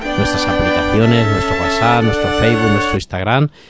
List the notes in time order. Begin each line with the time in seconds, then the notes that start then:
0.00 B3 D4 D5 G5
1.01 C#4 A4 E5 A5
1.97 D4 D5 F#5
2.50 C#5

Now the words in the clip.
nuestras aplicaciones, nuestro WhatsApp, nuestro Facebook, nuestro Instagram